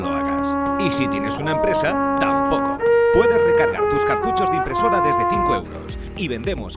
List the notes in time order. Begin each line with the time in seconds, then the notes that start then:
0.00 C#4
1.41 D#4
1.87 C#4
2.79 A#4
3.77 G#4
4.21 F#4
4.68 F4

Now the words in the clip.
lo hagas. Y si tienes una empresa, tampoco. Puedes recargar tus cartuchos de impresora desde 5 euros y vendemos